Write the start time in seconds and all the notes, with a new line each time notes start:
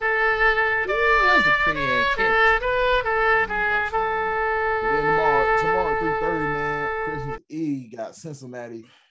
0.00 A4
0.88 D5
1.75 C#5
2.16 A4
2.61 B4
3.04 A4
3.48 G#4
3.92 A4